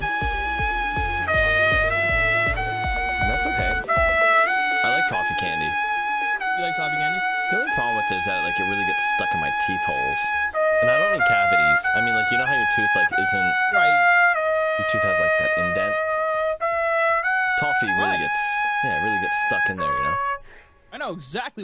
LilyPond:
\new Staff \with { instrumentName = "trumpet" } { \time 4/4 \tempo 4 = 94 gis''2 dis''4 e''4 | fis''2 e''4 fis''4 | gis''2 fis''2 | gis''1~ |
gis''8 dis''4 f''4 fis''4 gis''8~ | gis''8 fis''4 f''4 dis''4.~ | dis''2 e''4 fis''4 | gis''2. cis''4 | }